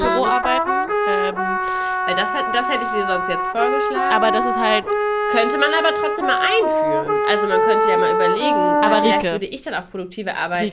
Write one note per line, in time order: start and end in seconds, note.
0.00 0.22 E4
0.24 0.44 F#4
0.44 0.66 E4
0.66 0.88 F#4
0.88 1.32 G#4
1.36 3.56 F#4
3.57 3.94 G#4
3.94 4.82 F#4
4.86 6.19 G#4
6.20 6.60 F#4
6.60 7.04 D#4
7.07 7.50 G#4
7.50 8.38 A4
8.39 9.24 D4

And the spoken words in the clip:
Büro arbeiten. Ähm, Weil das, das hätte ich dir sonst jetzt vorgeschlagen. aber das ist halt Könnte man aber trotzdem mal einführen. Also man könnte ja mal überlegen, Aber weil vielleicht würde ich dann auch produktiver arbeiten,